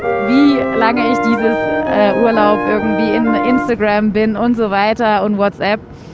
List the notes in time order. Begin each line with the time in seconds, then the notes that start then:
0.00 A#3 G4 C#5 F5
0.46 C4 C5 E5
0.91 D4 F4 A#4 F5
1.37 D#4 G5
1.62 D4
1.85 C4 C5 G#5
2.32 D4 F4 A#4
2.77 D#4 G5
3.22 D4 F4 F5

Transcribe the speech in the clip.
wie lange ich dieses äh, Urlaub irgendwie in Instagram bin und so weiter und WhatsApp.